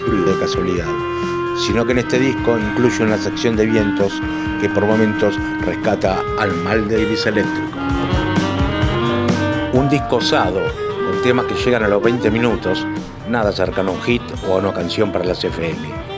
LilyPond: \new Staff \with { instrumentName = "clarinet" } { \time 4/4 \tempo 4 = 148 g'2 f'2~ | f'4 dis'2.~ | dis'4 d'4 dis'2~ | dis'2. gis'4~ |
gis'4 ais'4 dis'4 cis'4 | dis'4 cis'8 dis'8 f'4 dis'4 | ais4 dis'4 ais'8 gis'8 g'4~ | g'4 gis'8 f'8 d'8 dis'16 f'16 dis'4 | }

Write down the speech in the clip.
Brew de casualidad, sino que en este disco incluye una sección de vientos que por momentos rescata al Mal Davis eléctrico. Un disco osado, con temas que llegan a los 20 minutos, nada cercano a un hit o a una canción para las FM.